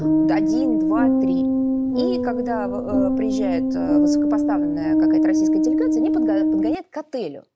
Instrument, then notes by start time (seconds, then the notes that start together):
tuba
0.00 D#4
0.96 C4
1.93 B3
2.91 C4
3.85 D4
4.81 D#4